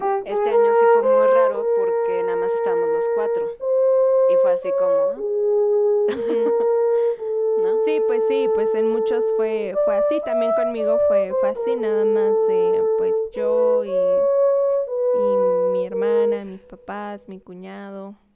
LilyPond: \new Staff \with { instrumentName = "horn" } { \time 4/4 \tempo 4 = 117 g'8 gis'8 ais'4 c''4 ais'4~ | ais'2. c''4~ | c''4 cis''4 gis'2 | ais'2 a'2~ |
a'2. d''4 | e''4 d''4 c''8 ais'8 a'4~ | a'2 b'4 cis''4~ | cis''4 b'2 ais'4 | }